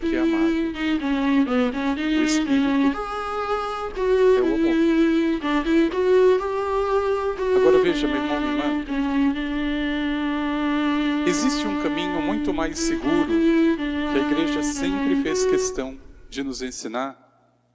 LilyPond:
\new Staff \with { instrumentName = "viola" } { \time 4/4 \tempo 4 = 122 e'4. dis'8 cis'4 b8 cis'8 | dis'4 cis'4 gis'2 | fis'4 e'2 d'8 e'8 | fis'4 g'2 fis'4 |
d'2 cis'4 d'4~ | d'1~ | d'2 e'8 d'8 e'4 | d'2 cis'4 fis'4 | }